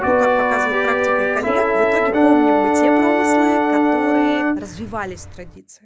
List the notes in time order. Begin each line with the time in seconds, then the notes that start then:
0.00 B3 F#4 B4 D5
0.71 G4
1.41 C#4 E4 A4 E5
2.12 D4 F#5